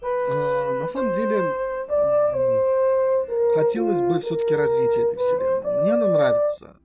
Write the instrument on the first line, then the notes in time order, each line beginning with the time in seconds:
horn
0.01 B4
0.94 C5
1.89 D5
2.33 C5
3.28 A#4
3.75 F4
4.23 A#4
5.16 B4
5.38 C5
5.63 D5